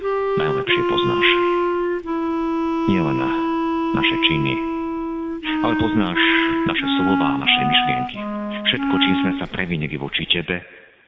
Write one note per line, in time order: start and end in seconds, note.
0.00 0.66 G4
0.66 2.01 F4
2.03 5.40 E4
5.41 6.08 D#4
6.10 6.77 E4
6.77 7.42 C#4
7.42 8.10 B3
8.11 8.74 G#3
8.74 9.41 C#4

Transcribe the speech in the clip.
najlepšie poznáš. Nie len naše činy, ale poznáš naše slova, naše myšlienky. Všetko, čím sme sa previnili voči Tebe